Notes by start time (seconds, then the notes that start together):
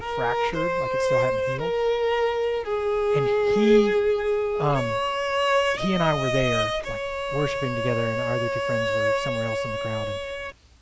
0.00 A#4
0.54 C5
1.58 A#4
2.64 G#4
4.74 C#5
5.77 D#5
6.83 C#5